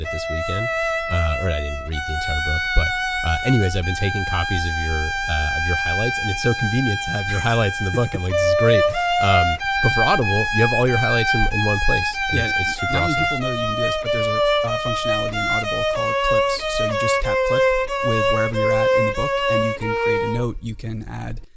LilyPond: \new Staff \with { instrumentName = "violin" } { \time 4/4 \tempo 4 = 94 e''2. fis''4~ | fis''2 g''2~ | g''1~ | g''4 d''4 f''4 g''4 |
gis''4 g''4 gis''4 g''4 | f''4 dis''4 d''4 dis''4 | f''8 dis''8 cis''4 dis''8 cis''8 c''4 | cis''4 c''4 cis''4 ais'4 | }